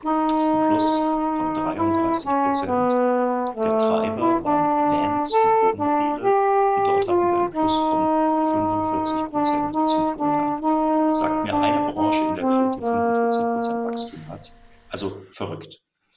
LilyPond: \new Staff \with { instrumentName = "saxophone" } { \time 4/4 \tempo 4 = 136 dis'1 | e'4 cis'4 b2 | a4. e'8 d'2 | a'4 d'4 g'2 |
f'4 dis'2.~ | dis'4 d'4 dis'4 d'4 | dis'2 d'4 dis'4 | c'4 ais2. | }